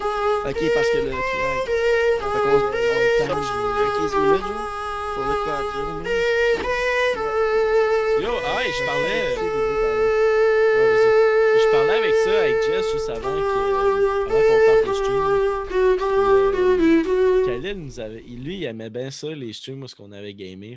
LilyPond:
\new Staff \with { instrumentName = "viola" } { \time 4/4 \tempo 4 = 109 gis'4 ais'4 c''4 ais'4 | gis'4 ais'4 gis'4. g'8 | gis'2. ais'4 | b'4 a'2 b'4~ |
b'4 a'2.~ | a'1 | g'2 a'4 g'4~ | g'8 fis'8 g'4 fis'8 e'8 fis'4 | }